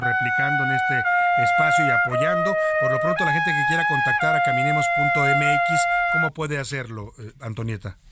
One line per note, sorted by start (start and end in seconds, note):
0.00 1.04 F#5
1.04 2.10 F5
2.11 3.16 D#5
3.16 4.19 G#5
4.19 6.29 F5